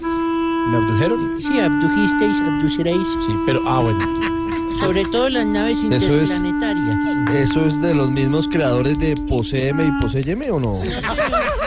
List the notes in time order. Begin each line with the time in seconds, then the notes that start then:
0.00 E4
1.41 D4
2.88 E4
5.28 D4
9.65 C#4